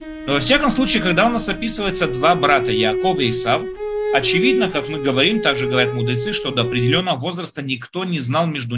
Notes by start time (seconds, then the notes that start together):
0.00 D#4
1.86 F#4
3.75 G#4
4.21 F#4
4.71 G#4
6.57 F#4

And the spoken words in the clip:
Но во всяком случае, когда у нас описывается два брата, Яков и Исав, очевидно, как мы говорим, также говорят мудрецы, что до определенного возраста никто не знал между